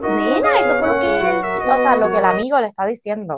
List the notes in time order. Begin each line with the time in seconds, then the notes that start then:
0.00 D#4 F#4 A#4 D#5
0.23 C5
0.39 C#4 G#4 C#5 F5
0.63 B3
0.80 A#3 C#4 F#5
1.04 G#3
1.20 F#3 F#4 B4
1.42 A#4 E5
1.59 B3 B4 D#5
2.02 F#3 A#4 C#5
2.23 D#5